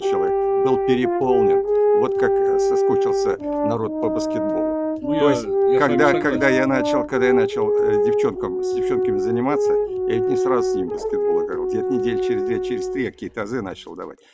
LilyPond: \new Staff \with { instrumentName = "horn" } { \time 4/4 \tempo 4 = 146 g'2~ g'8 f'8 g'4 | gis'4 g'2.~ | g'16 d'4 dis'2~ dis'8.~ | dis'16 d'4 g'4 f'4 dis'8.~ |
dis'16 d'4 g'4 gis'4.~ gis'16~ | gis'16 fis'2~ fis'8. gis'4 | fis'2~ fis'8 gis'16 a'16 gis'4 | fis'1 | }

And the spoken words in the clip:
человек, был переполнен. Вот как э, соскучился народ по баскетболу. Ну, То я, есть, я когда, когда я начал, когда я начал э, девчонкам, с девчонками заниматься, я ведь не сразу с ним баскетбол играл. Где-то недель через две, через три я какие-то азы начал давать.